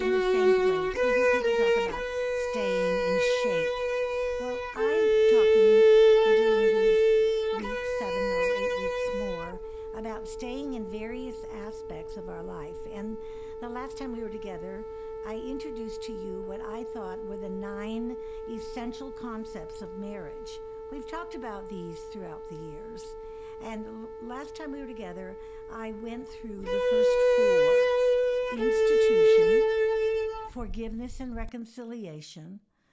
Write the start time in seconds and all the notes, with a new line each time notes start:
0.00 F#4
0.95 B4
1.41 A#4
1.92 B4
4.74 A4
7.63 B4
9.51 A4
26.66 B4
28.57 A4